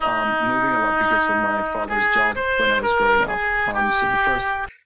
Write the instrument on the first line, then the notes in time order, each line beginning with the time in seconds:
oboe
0.00 D#4
1.87 G#4
2.35 C5
2.82 A#4
3.27 G#4
3.73 G4